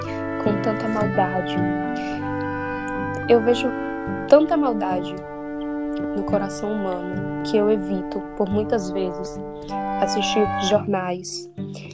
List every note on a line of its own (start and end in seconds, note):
0.00 1.09 C#4
0.00 1.07 E4
0.00 2.19 A4
0.00 1.11 E5
1.11 2.18 D4
1.11 3.25 D4
1.11 2.19 F#5
2.18 3.24 B3
2.18 3.26 B4
2.18 4.31 G5
3.24 4.31 C#4
3.24 4.32 E4
3.24 9.69 A4
4.31 8.60 D4
4.31 10.74 D4
4.31 9.67 F#5
8.61 9.67 D3
9.67 10.74 G3
9.67 10.20 B4
9.67 10.74 G5
10.20 10.73 C#5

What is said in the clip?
com tanta maldade. Eu vejo tanta maldade no coração humano que eu evito, por muitas vezes, assistir jornais,